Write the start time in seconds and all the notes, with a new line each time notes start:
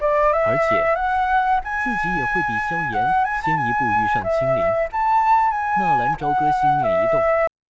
0.00 D5
0.33 E5
0.95 F#5
1.64 G#5
2.92 F#5
3.24 G#5
3.42 A5
3.56 G#5
4.23 E5
4.92 A5
5.50 G#5
6.20 F#5
6.83 E5